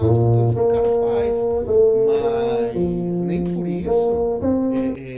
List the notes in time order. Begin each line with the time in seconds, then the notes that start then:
0.00 A#2
0.55 A#3
1.66 A3
2.20 A#3
2.74 F3
3.85 A#3
4.41 C4